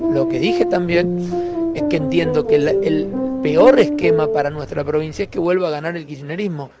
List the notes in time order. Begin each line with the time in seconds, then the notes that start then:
0.00 E4
0.44 F4
0.90 F3
1.31 F4
1.53 E4
1.77 D4
1.98 C4
2.23 B3
2.44 A3
2.67 G3
3.12 C4
3.56 D4
4.01 A3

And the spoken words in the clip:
Lo que dije también es que entiendo que el, el peor esquema para nuestra provincia es que vuelva a ganar el kirchnerismo.